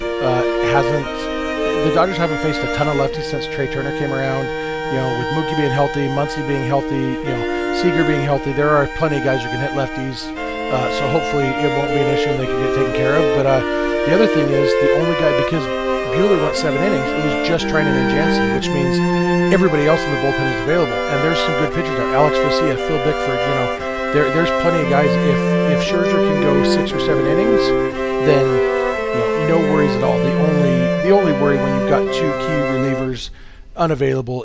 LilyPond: <<
  \new Staff \with { instrumentName = "violin" } { \time 4/4 \tempo 4 = 58 d''4 dis''4 f''4 g''4~ | g''2. f''4 | g''2 f''2 | dis''4 d''4 c''8 d''8 dis''4 |
f''4 g''4 a''4 g''4 | f''4 e''4 f''4 e''4 | d''2 c''4 e''4~ | e''4 d''2 e''4 | }
  \new Staff \with { instrumentName = "violin" } { \time 4/4 ais'4. a'8 ais'2~ | ais'1~ | ais'2 c''4 ais'8 a'8 | g'8 a'8 ais'4 a'8 b'8 c''4~ |
c''4 ais'4 c''2 | d''4 c''4 d''4 c''4~ | c''4 b'4 g'4 c''4~ | c''2 b'4 c''4 | }
  \new Staff \with { instrumentName = "viola" } { \time 4/4 f'4 dis'4 d'4 dis'4~ | dis'2. f'4 | dis'2. d'4 | dis'4 f'2 g'4 |
c'8 d'8 e'4 f'4 g'4~ | g'1 | a'4 g'8 f'8 e'4 g'4 | a'2 g'2 | }
  \new Staff \with { instrumentName = "cello" } { \time 4/4 ais4 c'4 ais4 dis4~ | dis2 dis'4 d'4 | dis'2 a4 ais4 | c'4 d'8 dis'8 f'4 c'8 ais8 |
a4 g4 f4 e'4 | b4 c'4 b4 c'4 | f4 g4 c4 c'8 b8 | a8 g8 f4 g4 c4 | }
>>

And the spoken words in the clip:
uh, hasn't the Dodgers haven't faced a ton of lefties since Trea Turner came around. You know, with Mookie being healthy, Muncy being healthy, you know, Seager being healthy, there are plenty of guys who can hit lefties. Uh, so hopefully it won't be an issue and they can get taken care of. But uh, the other thing is the only guy because Buehler went seven innings, it was just Treinen and Jansen, which means everybody else in the bullpen is available. And there's some good pitchers out. Alex Vesia, Phil Bickford, you know, there there's plenty of guys. If if Scherzer can go six or seven innings, then you know, no worries at all. The only the only worry when you've got two key relievers unavailable